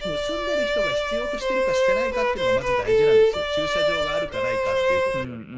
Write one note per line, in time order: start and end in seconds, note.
0.00 1.40 D5
1.40 2.12 C5
2.12 2.36 B4
2.36 2.60 C5
2.61 2.85 B4
2.86 3.33 A4
3.33 4.29 D5
4.32 5.25 C5